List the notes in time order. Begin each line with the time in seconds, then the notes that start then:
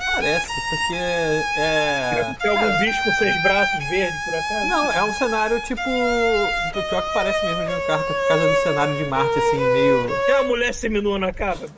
0.00 F#5
0.21 G#5
0.47 A#5
0.92 G#5
2.39 F5
2.86 G5
3.79 G#5
5.76 F5
6.73 D#5
7.68 C#5
9.14 A#4
9.58 B4
10.08 C#5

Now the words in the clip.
Parece, porque é... Tem algum cara, bicho com seis braços verdes, por acaso? Não, é um cenário tipo... Pior que parece mesmo John Carter, por causa do cenário de Marte, assim, meio... Tem uma mulher seminua na capa?